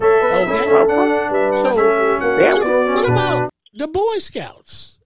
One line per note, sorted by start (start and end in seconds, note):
0.00 0.21 A3
0.00 0.44 A4
0.00 0.21 C#5
0.00 0.88 E5
0.21 0.43 B3
0.21 0.43 B4
0.46 0.66 C#4
0.46 0.66 E4
0.46 1.29 A4
0.66 0.88 A3
0.66 0.88 C#4
0.88 1.75 D4
0.88 1.29 D4
0.88 1.32 F#5
1.29 1.73 G3
1.29 1.73 B4
1.29 1.51 E5
1.51 1.62 F#5
1.64 1.75 G5
1.74 2.18 A3
1.74 2.64 C#4
1.74 1.96 A4
1.74 2.20 E5
1.97 2.19 G4
2.19 2.61 A#3
2.19 3.49 F#4
2.19 2.60 F#5
2.60 3.05 B3
2.60 2.85 B3
2.60 3.04 D5
2.85 3.07 C#4
3.04 3.49 B2
3.04 3.49 D4
3.04 3.48 B4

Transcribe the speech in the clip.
Okay. Okay. So yeah. what, what about the Boy Scouts?